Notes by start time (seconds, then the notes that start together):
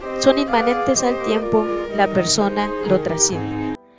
0.00 C4 G4 C5 D#5
0.47 B3 G#4 D5 F5
0.94 C4 G4 C5 D#5
1.18 A#3
1.41 F4 A#4 D5
1.67 G#3
1.88 G3 D#4 D#5
2.12 D#3
2.35 G#3 C5
2.62 G#4
2.85 D#3 A#4
3.08 G4
3.29 G#2 C4 D#4 G#4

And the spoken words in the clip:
son inmanentes al tiempo, la persona lo trasciende.